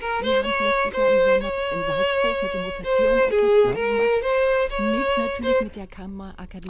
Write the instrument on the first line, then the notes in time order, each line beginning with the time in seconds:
violin
0.00 A#4
0.23 C5
0.43 C#5
0.93 C5
1.40 C#5
2.84 C5
3.30 G#4
3.75 A#4
4.21 C5
4.70 C#5
5.42 C5